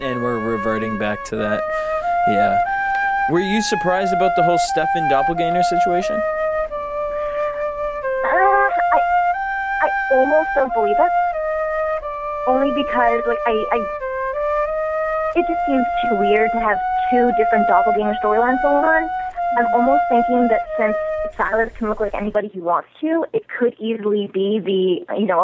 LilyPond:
\new Staff \with { instrumentName = "flute" } { \time 4/4 \tempo 4 = 90 cis''2 dis''4 f''4 | g''4 gis''4 f''4 g''4 | f''4 dis''4 d''2 | c''4 f''4 g''2 |
f''4 dis''4 d''2~ | d''4 c''8 d''8 dis''4 f''4~ | f''4 fis''4 f''4 fis''4~ | fis''4 f''2 dis''4 | }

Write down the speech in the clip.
And we're reverting back to that. Yeah. Were you surprised about the whole Stefan doppelganger situation? Uh, I, I almost don't believe it. Only because, like, I, I, it just seems too weird to have two different doppelganger storylines going on. I'm almost thinking that since Silas can look like anybody he wants to, it could easily be the you know